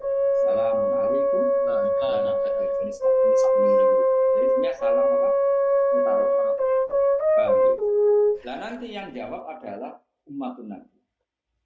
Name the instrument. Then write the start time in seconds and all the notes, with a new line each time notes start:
horn
0.00 C#5
3.00 C5
4.78 C#5
6.58 C5
6.89 C#5
7.19 D#5
7.47 C5
7.77 G#4